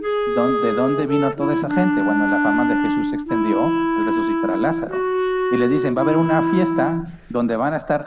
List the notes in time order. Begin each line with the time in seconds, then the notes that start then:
0.00 G#4
1.06 A4
1.37 E4
1.65 D4
3.25 E4
4.88 F#4
5.95 E4